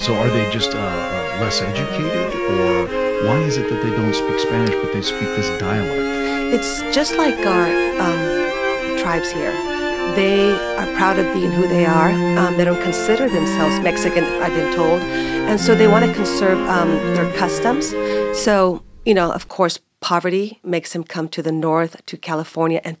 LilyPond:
<<
  \new Staff \with { instrumentName = "violin" } { \time 4/4 \tempo 4 = 104 dis''4 f''2 dis''4 | cis''4 c''4 ais'2~ | ais'8. fis''4 f''2~ f''16~ | f''16 g''8 gis''4 g''2 a''16~ |
a''4.~ a''16 g''2 a''16~ | a''2 f''4 ais''4 | gis''4 g''2 f''4 | cis''2. c''4 | }
  \new Staff \with { instrumentName = "violin" } { \time 4/4 c''4 cis''2~ cis''8 c''8 | ais'4 gis'2 g'4~ | g'8. gis'2. ais'16~ | ais'8. c''2.~ c''16~ |
c''8. d''2 c''4~ c''16~ | c''2. cis''4 | c''2~ c''8 ais'8 a'4 | f'4 dis'8 f'8 g'4 gis'4 | }
  \new Staff \with { instrumentName = "viola" } { \time 4/4 gis'2 ais'4.~ ais'16 fis'16 | f'4 dis'2.~ | dis'4.~ dis'16 cis'2 d'16~ | d'16 e'8 f'4 e'8 f'8 g'8 e'8 f'16~ |
f'2~ f'8. e'4 f'16~ | f'2. e'4 | f'2 e'4 c'4 | cis'8 c'8 ais4 dis'2 | }
  \new Staff \with { instrumentName = "cello" } { \time 4/4 gis4 cis'8 c'8 ais8 gis8 g16 fis16 gis8 | ais4 c'8 cis'8 dis'2~ | dis'8. c'4 cis'2 ais16~ | ais8. a8 ais8 c'8 d'8 e'8 c'8 f'16~ |
f'16 e'8 d'8 c'8 ais4 c'4 f16~ | f2 a4 g4 | gis8 ais8 c'4 c4 f4 | ais8 gis8 g8 f8 dis4 gis4 | }
>>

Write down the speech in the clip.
So are they just uh, uh, less educated, or why is it that they don't speak Spanish but they speak this dialect? It's just like our um, tribes here. They are proud of being who they are. Um, they don't consider themselves Mexican, I've been told. And so they want to conserve um, their customs. So, you know, of course, poverty makes them come to the north, to California, and